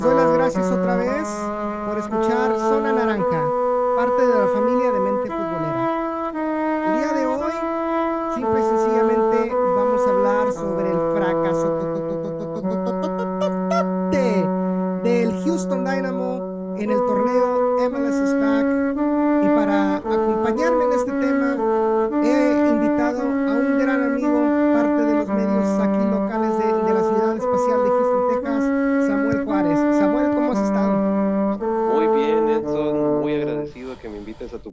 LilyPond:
\new Staff \with { instrumentName = "bassoon" } { \time 4/4 \tempo 4 = 57 e8 fis8 gis4 a4 b4~ | b4 e'4 dis'4 e'4 | a4 b4 e2 | fis1 |
b4 cis'4 d'4 a8 b8 | cis'8 a8 d'4 cis'4 d'4 | g4 a4 b4 cis'4 | d'4 g4 a4 d4 | }